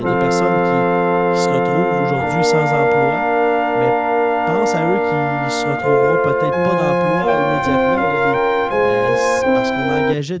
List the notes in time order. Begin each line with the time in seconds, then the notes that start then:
0.00 F3 C4 A4 F5
2.17 A#3 D4 A#4
5.81 A3 F4 C5
6.51 F3 G#5
7.21 A#3 C#5 G5
7.63 C4 C5
7.97 C#4 A#4 F5
8.33 G5
8.69 G#3 C5 G#5
9.05 A#3
9.41 C4 E4 G5
9.81 A#4